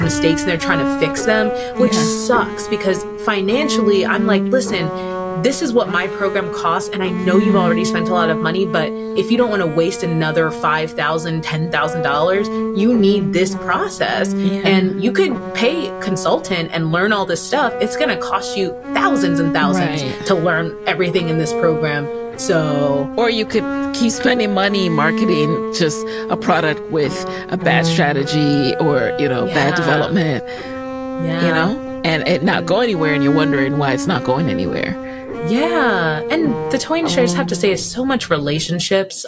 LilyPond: \new Staff \with { instrumentName = "double bass" } { \time 4/4 \tempo 4 = 51 d'8 cis'8 b8 a8 gis4 a8 g8 | fis4 gis4 a2 | ais2 b8 a8 g8 fis8 | g4 fis2 b4 |
cis'4 gis4 ais4 c'4 | cis'8 b8 a4. gis8 fis8 e8 | b2 c'2 | cis'4 c'4 ais4 dis8 f8 | }